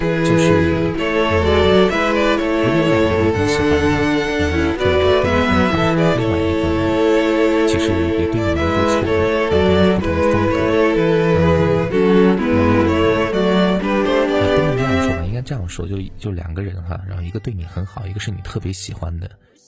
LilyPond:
<<
  \new Staff \with { instrumentName = "violin" } { \time 4/4 \tempo 4 = 126 b'2 cis''4 d''4 | e''8 d''8 cis''2 fis''4~ | fis''2 d''4 e''4~ | e''8 d''8 cis''2.~ |
cis''4. d''8 e''4 cis''4 | d''4 b'4 cis''4 b'4~ | b'4 a'4 b'4 cis''4 | d''4 b'8 c''8 d''4 e''4 | }
  \new Staff \with { instrumentName = "violin" } { \time 4/4 gis'2 a'2 | b'4 a'2.~ | a'2 b'2 | a'8 gis'8 a'2.~ |
a'2 b'4 a'4~ | a'4 b'4. a'4. | gis'4 fis'4 e'2 | fis'4 g'2. | }
  \new Staff \with { instrumentName = "viola" } { \time 4/4 e'2. fis'4 | e'2. d'4~ | d'4. e'8 fis'4 b4 | e'1~ |
e'1 | fis'4 e'2.~ | e'4 cis'4 b4 a4~ | a4 d'2 c'4 | }
  \new Staff \with { instrumentName = "cello" } { \time 4/4 e2 a4 gis8 fis8 | gis4 a4 a,4 d4~ | d4 d'8 cis'8 b8 a8 gis8 fis8 | e4 a2.~ |
a2 gis4 a4 | fis4 gis4 a4 e4~ | e4 fis4 gis4 a4 | fis4 g8 a8 b4 c'4 | }
>>